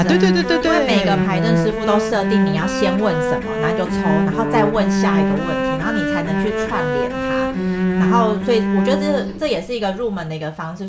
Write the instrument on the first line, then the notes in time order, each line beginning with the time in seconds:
cello
0.00 F#3
0.43 B3
0.65 A3
0.86 G3
1.08 F#3
1.29 E3
1.70 A3
2.14 G3
2.60 C4
2.99 B3
3.42 A3
3.88 G3
4.30 D3
4.75 G3
5.37 C4
5.82 D4
6.26 G3
6.48 A3
6.69 B3
7.10 C4
7.54 F#3
8.42 G3